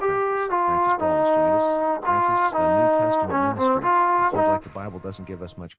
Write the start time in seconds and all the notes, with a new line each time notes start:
0.00 G4
0.50 F4
0.99 D#4
2.05 F4
2.52 D#4
3.30 C#4
3.56 C4
3.82 F4
4.35 D#4